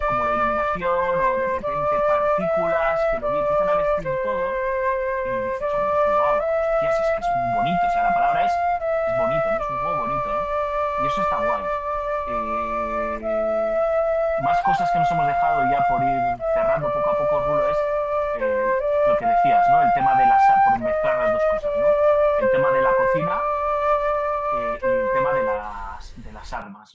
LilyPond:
\new Staff \with { instrumentName = "flute" } { \time 4/4 \tempo 4 = 75 d''4 c''4 d''4 e''4 | d''4 c''2 d''4 | e''4 f''2 e''4 | d''1~ |
d''8 e''4. f''16 g''16 f''4.~ | f''8 e''8 d''2 c''8 d''8 | f''4 g''4 dis''4 d''4 | c''4 d''2 c''4 | }